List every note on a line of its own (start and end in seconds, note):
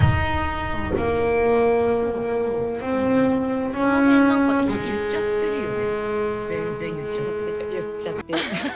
0.00 0.92 D#4
0.96 2.80 A#3
2.80 3.74 C4
3.74 4.67 C#4
4.68 8.20 G#3